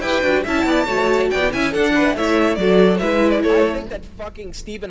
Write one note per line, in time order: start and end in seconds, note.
0.00 0.21 E4
0.00 0.23 G4
0.00 0.43 B4
0.00 0.43 G5
0.21 0.43 D4
0.21 0.44 F#4
0.43 0.65 C#4
0.43 0.87 E4
0.43 0.65 E5
0.43 1.30 A5
0.65 0.86 B3
0.65 0.85 D5
0.85 1.30 A3
0.85 1.51 F#4
0.85 1.28 C#5
1.30 1.54 B3
1.30 1.52 D5
1.30 1.51 G5
1.52 1.74 C#4
1.52 1.73 E4
1.52 1.71 E5
1.52 1.73 G#5
1.71 2.16 D4
1.71 2.15 D4
1.71 1.92 A4
1.71 2.16 F#5
1.94 2.15 B4
2.15 2.57 A3
2.15 2.59 E4
2.15 2.58 C#5
2.15 2.55 E5
2.55 2.99 F#3
2.55 3.01 F#4
2.55 3.00 A4
2.55 2.97 D5
2.98 3.43 G#3
2.98 3.86 E4
2.98 3.42 B4
2.98 3.30 E5
3.30 3.40 D5
3.42 3.86 A3
3.42 3.85 A4
3.42 3.85 C#5